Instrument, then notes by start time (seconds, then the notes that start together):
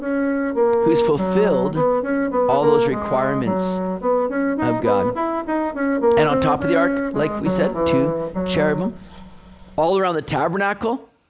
bassoon
0.00 C#4
0.54 A#3
1.17 F#3
1.74 B3
2.02 C#4
2.30 B3
2.61 A#3
2.90 G#3
3.44 F#3
4.00 B3
4.28 C#4
4.57 D#4
4.83 B3
5.15 E4
5.46 D#4
5.74 C#4
6.00 A#3
6.28 C4
6.59 C#4
7.12 G#3
7.44 F#3
7.72 E3
8.34 F#3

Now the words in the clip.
who's fulfilled all those requirements of God. And on top of the ark, like we said, two cherubim. All around the tabernacle